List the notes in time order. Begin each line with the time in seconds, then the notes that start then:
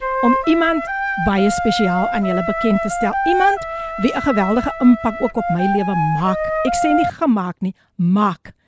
0.00 C5
0.43 E5
0.87 G5
1.36 F5
2.22 E5
2.88 F5
3.11 G5
3.56 E5
5.34 F5
5.58 G5
5.77 G#5
6.24 D#5
6.66 F5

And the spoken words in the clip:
om iemand baie spesiaal aan julle bekend te stel. Iemand wie 'n geweldige impak ook op my lewe maak. Ek sê nie gemaak nie, maak,